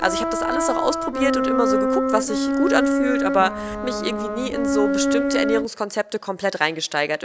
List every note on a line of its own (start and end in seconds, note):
0.00 1.12 E4
1.12 2.25 C4
2.25 3.39 C#4
3.39 4.50 G#3
4.50 5.63 C#4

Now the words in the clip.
Also ich habe das alles auch ausprobiert und immer so geguckt, was sich gut anfühlt, aber mich irgendwie nie in so bestimmte Ernährungskonzepte komplett reingesteigert.